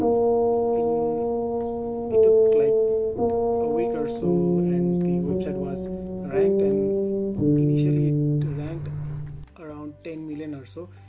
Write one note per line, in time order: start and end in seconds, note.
0.00 2.10 A#3
2.10 3.15 A3
3.17 4.21 A#3
4.21 5.26 F3
5.27 6.31 F#3
6.31 7.36 G3
7.38 8.43 D3